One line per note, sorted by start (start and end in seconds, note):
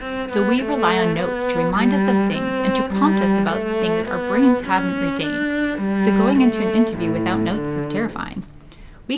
0.00 0.29 C4
0.29 0.58 B3
0.60 1.16 A3
1.16 1.74 B3
1.75 2.32 G3
2.33 2.90 C4
2.90 3.47 G3
3.47 4.05 A3
4.05 4.63 B3
4.65 5.21 C#4
5.21 5.77 D4
5.77 6.35 G3
6.36 6.94 A3
6.95 7.51 A2
7.51 8.08 D3